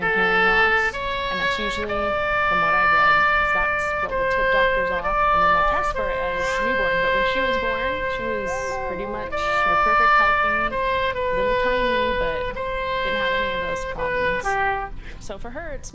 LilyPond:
\new Staff \with { instrumentName = "oboe" } { \time 4/4 \tempo 4 = 129 a'2 cis''2 | d''1~ | d''8. c''2 d''4~ d''16~ | d''8. c''2.~ c''16~ |
c''1 | d''2. c''4 | b'2. c''4~ | c''2 b'4 g'4 | }